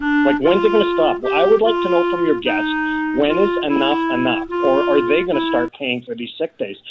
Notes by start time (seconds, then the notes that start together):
0.00 D4
0.41 F4
1.21 G4
1.62 F4
2.43 D#4
3.26 F4
3.66 E4
4.48 F4
5.29 E4